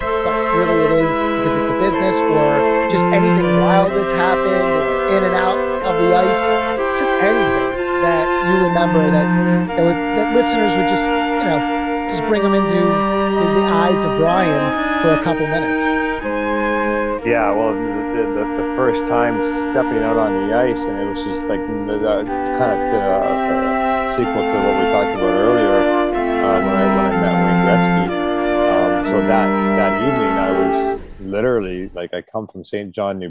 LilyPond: <<
  \new Staff \with { instrumentName = "violin" } { \time 4/4 \tempo 4 = 62 e''2 c''4. d''8 | e''2 f''4 g''4 | a''2 f''2~ | f''8. ais''2 gis''4 g''16~ |
g''8. gis''4 f''2~ f''16~ | f''1 | e''4 f''4 d''4 e''4 | f''4 d''4 e''2 | }
  \new Staff \with { instrumentName = "flute" } { \time 4/4 c''4 b'4 a'4. b'8 | c''1~ | c''2 ais'2~ | ais'8. d''4 dis''2 ais'16~ |
ais'8. c''4 ais'2~ ais'16~ | ais'2. g'4~ | g'4 a'4 f'4. ais'8 | a'4 f'4 ais'4 a'8 g'8 | }
  \new Staff \with { instrumentName = "clarinet" } { \time 4/4 a'4 e'2 f'4 | g'2 a'4 g'4 | f'4 dis'4 d'2~ | d'8. g'2 dis'4~ dis'16~ |
dis'4.~ dis'16 d'2~ d'16~ | d'1 | c'2 d'4 c'4~ | c'4 d'2 cis'4 | }
  \new Staff \with { instrumentName = "cello" } { \time 4/4 a4 gis4 a4 f4 | c'4 b4 a4 e'4 | f'4 f4 ais2~ | ais8 a16 g2 c'8 d'8 dis'16~ |
dis'8. gis4 ais2~ ais16~ | ais2. b4 | c'4 a4 ais4 a8 g8 | f4 ais4 g4 a4 | }
>>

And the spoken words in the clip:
but really it is because it's a business or just anything wild that's happened or in and out of the ice just anything that you remember that that would that listeners would just you know just bring them into the eyes of Ryan for a couple minutes yeah well the, the the first time stepping out on the ice and it was just like it's kind of to, uh, uh, sequel to what we talked about earlier uh, when i when i met wayne gretzky um, so that that evening, I was literally like I come from Saint John, New